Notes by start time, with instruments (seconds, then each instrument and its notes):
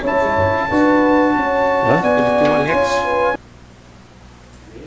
0.00 tuba C#4, trombone E4, horn C#5, trumpet A5
0.68 tuba D4, trombone F#4, horn B4
1.36 tuba C#4, horn C#5
2.01 tuba B3, horn D5, trumpet G#5
2.67 tuba C#4, trombone F4, horn C#5
3.04 horn B4